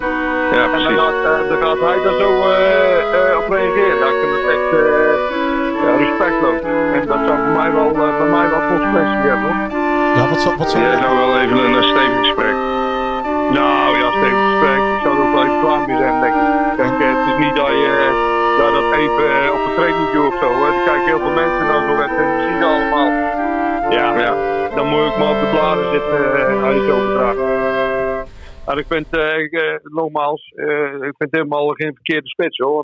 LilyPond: <<
  \new Staff \with { instrumentName = "flute" } { \time 4/4 \tempo 4 = 68 b'4 cis''4 dis''4 e''4 | cis''4 d''4 cis''4 b'4 | a'4 d''2 a''4 | g''4 ais''4 a''4. ais''8~ |
ais''4 a''4 g''4 a''4 | ais''2. a''4 | g''2 f''2 | e''4 d''2 e''4 | }
  \new Staff \with { instrumentName = "oboe" } { \time 4/4 fis'2 b'2 | cis''4. b'4 a'4 gis'8 | e'4 a'4 g'4 d''4 | ais'8 c''8 d''4 dis''4 d''4~ |
d''2 ais'4 c''4 | d''2 e''4 c''4 | d''4 a'4. g'8 a'8 b'8 | c''2 b'4 c''4 | }
  \new Staff \with { instrumentName = "clarinet" } { \time 4/4 dis'4 fis'2 gis'4 | fis'2 e'4. d'8 | cis'4 d'4. dis'8 f'4 | g'2. fis'4 |
g'4 f'4 dis'2 | f'2 g'4 f'4~ | f'4 e'4 d'8 e'8 f'8 g'8 | a'2 g'2 | }
  \new Staff \with { instrumentName = "bassoon" } { \time 4/4 b4 ais4 b4 gis4 | ais4 b4 cis'8 d'8 e'8 e8 | a4 d4 g4 d'4 | dis'4 d'4 c'4 d'4 |
g4 d'4 dis'8 d'8 c'4 | ais2 dis'4 f'4 | b8 a8 b8 cis'8 d'4 d4 | a8 g8 f8 d8 g4 c4 | }
>>